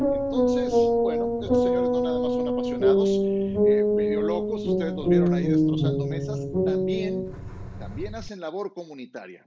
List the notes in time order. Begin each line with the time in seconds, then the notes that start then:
0.00 C#4
0.34 B3
0.71 A#3
1.49 B3
2.80 G3
3.54 G#3
4.65 F#3
5.05 F3
5.42 D#3
5.79 C#3
6.53 F#3